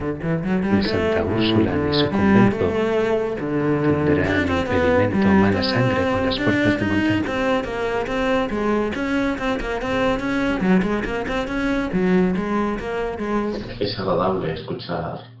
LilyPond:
\new Staff \with { instrumentName = "cello" } { \time 4/4 \tempo 4 = 141 d8 e8 fis8 g8 a4 a,4 | d4 g4 a2 | d2 d'8 c'8 b4 | g4 c'2 d'4 |
dis'4 c'4 ais4 c'4 | gis4 cis'4 c'8 ais8 c'4 | cis'4 fis8 gis8 ais8 c'8 cis'4 | fis4 gis4 ais4 gis4 | }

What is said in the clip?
Ni Santa Úrsula ni su convento tendrán impedimento o mala sangre con las fuerzas de Montaigne. Es agradable escuchar